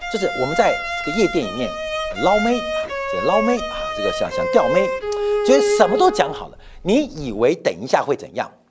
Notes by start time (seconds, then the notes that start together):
0.00 F5
1.42 D#5
2.15 F5
2.50 D#5
2.89 C#5
3.56 D#5
4.30 C5
5.00 G#4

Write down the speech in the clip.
就是我们在这个夜店里面捞妹啊，这个捞妹啊，这个想想钓妹，觉得什么都讲好了，你以为等一下会怎样？